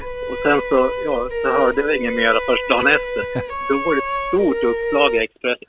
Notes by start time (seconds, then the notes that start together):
0.00 B4
1.30 A#4
1.74 B4
3.49 C#5
4.38 A#4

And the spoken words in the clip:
Och sen så, ja, så hörde vi inget mer först dagen efter. Då var det ett stort uppslag i Expressen.